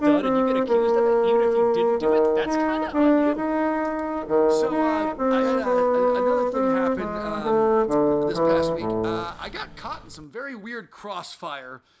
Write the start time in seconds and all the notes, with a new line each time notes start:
0.00 D4
0.21 C4
0.67 A#3
2.00 D#3
2.44 D#4
2.93 D4
3.35 D#4
4.28 D#3
4.70 D#4
5.18 C4
5.62 B3
6.51 C4
6.98 G#3
7.43 A3
7.87 D3
8.33 E3
8.78 A2